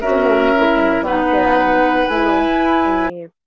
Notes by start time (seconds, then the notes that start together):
0.00 C#4 F#4 A#4 E5
0.56 E4
1.01 B3 D#4 B4 F#5
2.08 E4 G#5